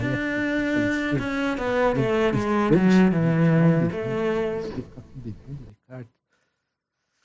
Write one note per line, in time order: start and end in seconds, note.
0.00 1.17 D4
1.19 1.57 C#4
1.57 1.96 B3
1.96 2.33 A3
2.33 2.72 G#3
2.74 3.11 F#3
3.11 3.89 E3
3.92 4.70 A3